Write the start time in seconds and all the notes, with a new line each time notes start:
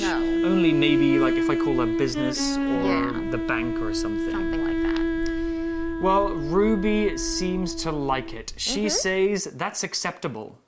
0.00 E4
2.14 D4
2.36 C#4
3.11 E4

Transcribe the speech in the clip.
No. Only maybe like if I call a business or Yeah. the bank or something. Something like that. Well, Ruby seems to like it. She mm-hmm. says, that's acceptable.